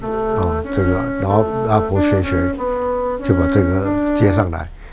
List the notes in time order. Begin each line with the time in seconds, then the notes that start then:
0.01 A3
0.63 C#4
1.28 A3
1.93 D4
2.22 C#4
2.57 B3
3.19 C#4
3.82 D4